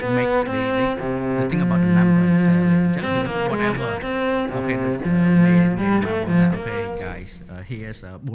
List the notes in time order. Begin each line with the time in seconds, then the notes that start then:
0.00 B3
0.46 C4
0.99 C3
1.51 F3
3.01 C4
3.25 A#3
3.50 G#3
3.76 A#3
4.02 C4
4.49 C3
5.04 F3
5.77 G3
6.04 A3
6.27 F3
6.55 A#3